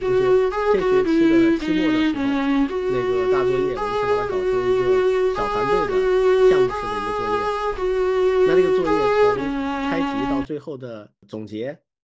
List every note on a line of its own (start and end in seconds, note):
0.01 0.51 F#4
0.51 0.78 G#4
0.78 1.04 F#4
1.04 1.58 E4
1.61 2.14 D#4
2.14 2.67 C#4
2.69 3.76 F#4
3.76 4.29 G#4
4.29 5.35 F#4
5.35 5.88 G#4
5.88 6.68 F#4
6.69 7.76 G#4
7.77 8.84 F#4
8.85 9.36 G#4
9.36 10.43 C#4